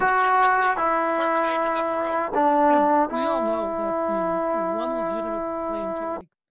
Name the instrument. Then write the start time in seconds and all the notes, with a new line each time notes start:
trombone
0.00 F#4
0.76 E4
2.34 D4
3.09 E4